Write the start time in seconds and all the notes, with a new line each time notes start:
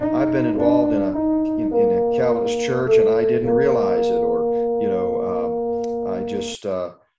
0.00 D#4
0.58 D4
1.14 D#4
1.71 A#3
2.86 A3
3.44 A#3